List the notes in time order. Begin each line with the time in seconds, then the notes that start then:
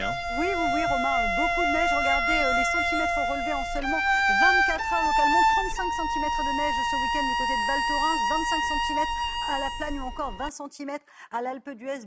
0.00 F5
3.82 G5
4.78 A5
5.75 A#5